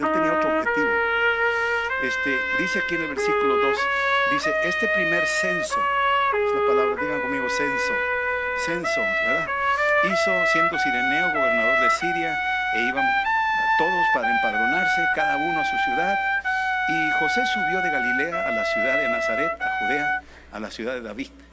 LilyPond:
\new Staff \with { instrumentName = "trumpet" } { \time 4/4 \tempo 4 = 95 dis'4 ais'2 c''4~ | c''4 gis'4 cis''4 dis''4~ | dis''4 cis''4 gis'4 b'4~ | b'2 e''4 cis''8 d''8 |
e''4 fis''4 e''4 fis''4~ | fis''8 g''8 a''4. g''8 fis''4 | g''2 fis''2~ | fis''4 e''2 fis''4 | }